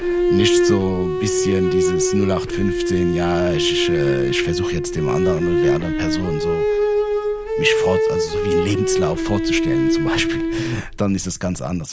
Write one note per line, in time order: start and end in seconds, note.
0.00 0.80 F4
0.80 2.47 F#4
2.48 4.95 F4
4.95 5.37 F#4
5.38 5.80 F4
5.81 6.22 D#4
6.22 7.46 G#4
7.46 8.28 A4
8.28 8.70 G#4
8.70 9.12 F#4
9.14 10.81 E4